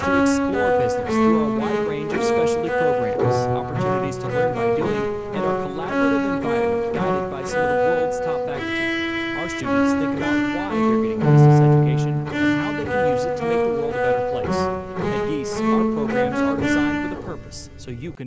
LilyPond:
\new Staff \with { instrumentName = "double bass" } { \time 4/4 \tempo 4 = 112 cis'4 b4 a4 gis4 | ais4 b4 b,4 fis4 | b8 ais8 gis4 fis4 cis'4 | ais4 fis4 b2 |
e'2 cis'4 d'4 | a4 d2 d'4 | b4 ais4 b4 fis4 | gis4 a4 b8 cis'8 d'4 | }